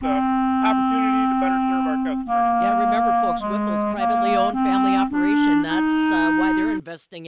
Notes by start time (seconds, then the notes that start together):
0.01 C4
2.26 A#3
3.40 G#3
3.97 A#3
4.52 C4
5.09 D4
5.66 D#4